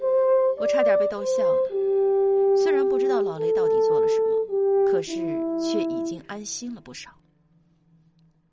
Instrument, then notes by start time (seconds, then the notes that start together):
horn
0.00 C5
0.57 D5
1.17 C5
1.70 G4
3.36 A4
4.48 G4
5.07 E4